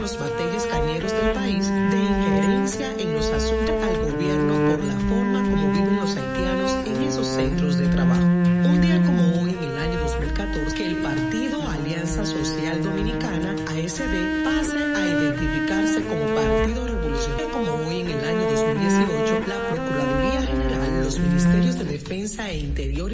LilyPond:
\new Staff \with { instrumentName = "cello" } { \time 4/4 \tempo 4 = 88 ais4. a8 g2 | a2 d4 g4~ | g4 c'4 c4 f4~ | f2 ais4 dis'4~ |
dis'4 dis2.~ | dis8 dis'4 d'4 dis'4 a8~ | a8 ais2 a4 g8 | a8 ais8 c'4 c4 f4 | }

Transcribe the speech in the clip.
los batalles cañeros del país de injerencia en los asuntos al gobierno por la forma como viven los haitianos en esos centros de trabajo. Un día como hoy en el año 2014, que el partido Alianza Social Dominicana, ASD, pase a identificarse como Partido Revolucionario. Como hoy en el año 2018, la Procuraduría General, los Ministerios de Defensa e Interior